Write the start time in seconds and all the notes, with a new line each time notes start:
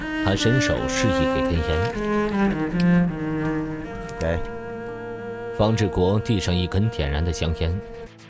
0.00 D#4
0.38 D4
0.77 C4
1.55 A#3
1.93 G#3
2.31 G3
2.52 D#3
2.72 F3
3.08 D#3
3.84 A#3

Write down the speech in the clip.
他伸手示意给根烟。给。方志国递上一根点燃的香烟。